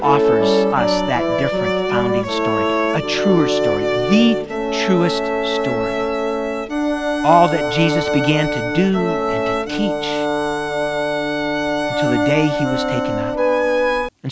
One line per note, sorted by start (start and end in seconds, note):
0.00 0.37 A3
0.00 0.75 C#4
0.00 0.76 E4
0.00 0.76 A4
0.38 0.75 G3
0.75 1.13 F#3
0.75 1.11 D4
0.75 13.33 A4
0.75 2.23 D5
1.11 1.51 E3
1.11 1.48 E4
1.51 1.87 F#3
1.51 2.25 F#4
1.87 2.25 G3
2.23 2.99 A3
2.23 3.00 E4
2.23 2.96 C#5
2.96 4.48 D3
2.96 4.47 F#4
2.96 4.44 D5
4.47 6.67 A3
4.47 6.69 C#4
4.47 6.69 E5
6.67 7.41 D4
6.67 8.92 D4
6.67 8.91 F#5
7.43 8.92 D3
8.92 9.66 A3
8.92 9.65 C#4
8.92 9.66 E5
9.65 11.86 D3
9.65 14.09 D4
9.65 13.36 F#5
11.86 12.60 D4
12.63 13.35 C4
13.33 14.09 B3
13.33 14.07 B4
13.33 14.09 G#5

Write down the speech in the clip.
offers us that different founding story, a truer story, the truest story. All that Jesus began to do and to teach until the day he was taken up. And